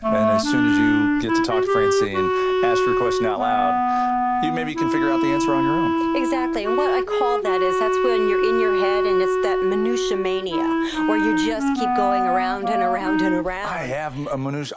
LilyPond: \new Staff \with { instrumentName = "clarinet" } { \time 4/4 \tempo 4 = 143 a4 d'2 e'8 fis'8 | g'4 fis'2. | b2.~ b16 e'8.~ | e'2.~ e'8. fis'16~ |
fis'8. gis'4 fis'2~ fis'16~ | fis'1~ | fis'4 e'4 dis'4. cis'8 | b2 ais4 dis'4 | }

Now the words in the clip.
And as soon as you get to talk to Francine, ask your question out loud, you maybe can figure out the answer on your own. Exactly. And what I call that is that's when you're in your head and it's that minutia mania where you just keep going around and around and around. I have a minutia.